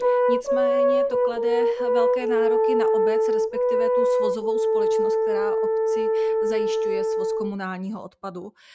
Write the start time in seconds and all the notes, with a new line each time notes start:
0.00 B4
0.45 C#5
1.09 B4
1.33 A#4
1.76 B4
2.19 A4
3.51 B4
4.39 A4